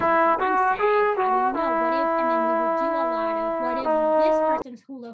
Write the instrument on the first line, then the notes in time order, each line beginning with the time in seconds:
trombone
0.00 E4
0.39 F#4
0.78 G#4
1.16 F#4
1.54 E4
3.84 D#4